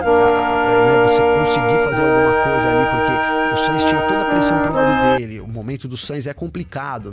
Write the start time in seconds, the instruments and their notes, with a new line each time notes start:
0.00 bassoon A#3, saxophone D4, clarinet A#4, flute F5
1.90 bassoon D#3, saxophone D#4, flute G5
3.76 bassoon D#4
4.27 bassoon D4
4.72 bassoon C4, clarinet C5, flute G#5